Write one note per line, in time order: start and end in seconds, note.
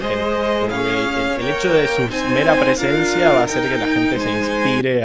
0.00 0.70 G#3
0.00 1.38 G#4
0.00 0.69 C5
0.00 0.69 D#5
0.69 1.39 C#4
0.69 2.09 C#5
0.69 1.38 F5
1.39 2.08 A#3
1.39 2.08 A#4
1.39 2.09 G5
2.08 2.77 C4
2.08 2.77 D#4
2.08 2.77 C5
2.08 2.76 G#5
2.76 3.46 D4
2.76 3.46 F4
2.76 4.12 A#4
2.76 3.45 F5
3.46 4.81 D#4
3.46 4.14 D#4
3.46 4.16 G5
4.12 4.81 G#3
4.12 4.81 C5
4.19 4.81 G#5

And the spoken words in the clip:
gente. Como que el, el hecho de su mera presencia va a hacer que la gente se inspire